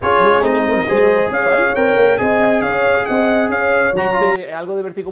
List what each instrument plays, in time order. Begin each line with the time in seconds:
0.01 tuba C#4, trombone F4, horn G#4, trumpet C#5
0.42 tuba C4, trombone D#4, trumpet D#5
0.68 horn A#4
0.88 tuba G#3, trombone G#4, horn C5
1.29 tuba C#4, horn C#5, trumpet F5
1.75 tuba C4, trombone A#4, trumpet G5
1.96 tuba A#3
2.17 tuba C4, trombone G#4, horn D#5, trumpet G#5
2.61 tuba C#4, horn C#5, trumpet F5
3.05 tuba C4, horn D#5, trumpet F#5
3.48 tuba C#4, horn C#5, trumpet F5
3.93 tuba F#3, trombone F#4, trumpet A#5
4.13 trombone F4